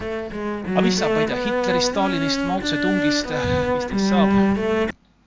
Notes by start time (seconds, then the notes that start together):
0.00 A3
0.31 G#3
0.67 F#3
0.97 A3
1.28 B3
1.94 C#4
2.61 D4
3.24 B3
3.91 G3
4.56 A3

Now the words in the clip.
aga mis saab, ma ei tea, Hitlerist, Stalinist, Mao Zedongist, mis neist saab?